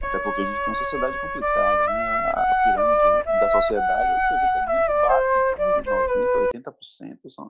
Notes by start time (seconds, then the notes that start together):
0.01 C#5
1.41 D5
1.87 E5
2.34 F#5
2.76 D5
3.25 E5
3.74 F#5
4.67 E5
4.88 D5
5.08 C5
5.58 D5
5.85 C5
6.07 B4